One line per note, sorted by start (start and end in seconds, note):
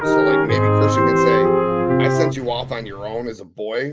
0.00 0.48 D#3
0.00 0.24 D#4
0.00 0.49 G4
0.00 0.47 A#4
0.25 0.47 C#4
0.47 0.94 G#2
0.47 2.34 C4
0.47 0.95 D#4
0.47 0.94 G#4
0.94 1.40 E3
0.94 1.66 G4
0.94 1.42 C5
1.40 1.87 F3
1.40 1.88 G#4
1.67 2.13 F4
1.88 2.35 C3
1.88 2.35 G4
2.13 2.36 E4